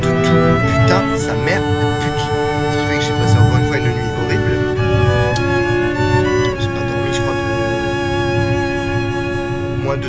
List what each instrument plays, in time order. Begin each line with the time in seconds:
0.00 cello E3, viola B3, violin G4 E5
0.60 cello A3, viola C#4, violin A4
1.19 cello D3, viola D4, violin F#5
4.14 cello D4, viola F#4
4.75 cello C#4, violin D5 G#5
5.05 cello B3
5.35 cello C#4, viola F4, violin C#5
5.62 cello D4
5.94 viola F#4, violin A5
6.24 violin B5
6.53 cello C#4, viola F4, violin G#5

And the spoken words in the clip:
de tout. Putain, sa mère, la pute. Ce qui fait que j'ai passé encore une fois une nuit horrible. J'ai pas dormi, je crois, de. moins de